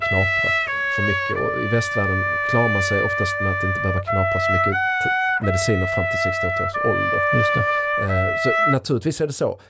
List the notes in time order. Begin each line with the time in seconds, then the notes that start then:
0.01 E5
0.67 C#5
1.35 D5
4.06 E5
4.72 F#5
5.42 E5
6.73 D5
8.08 E5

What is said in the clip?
knapra för mycket och i västvärlden klarar man sig oftast med att inte behöva knapra så mycket t- mediciner fram till 68 års ålder. Eh, Så naturligtvis är det så.